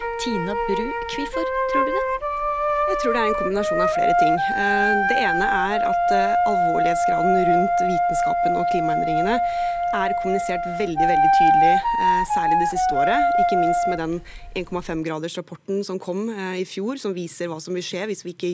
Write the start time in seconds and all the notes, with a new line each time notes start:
0.00 A#4
1.32 C5
2.20 D5
3.53 D#5
3.93 F5
4.37 G5
5.68 F5
10.94 G5
11.82 A#5
12.28 G#5
12.72 F#5
12.93 F5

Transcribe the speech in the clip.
Tina Bru, hvorfor tror du det? Jeg tror det er en kombinasjon av flere ting. Eh, det ene er at alvorlighetsgraden rundt vitenskapen og klimaendringene er kommunisert veldig veldig tydelig, eh, særlig det siste året. Ikke minst med den 1,5-gradersrapporten som kom eh, i fjor, som viser hva som vil skje hvis vi ikke